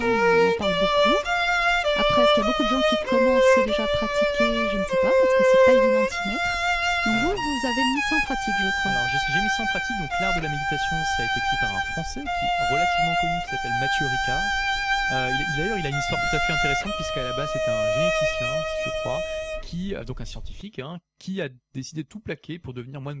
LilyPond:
\new Staff \with { instrumentName = "violin" } { \time 4/4 \tempo 4 = 98 ais'4 d''4 f''4 d''4 | dis''4 c''4 d''2 | c''2 f''2 | ais''4 gis''8 g''2~ g''8~ |
g''8 f''8 g''2. | f''2 g''2~ | g''2 f''4. dis''8~ | dis''1 | }